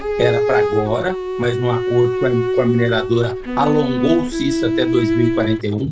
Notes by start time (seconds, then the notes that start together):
0.00 G#4
0.86 F#4
3.45 B3
4.31 E4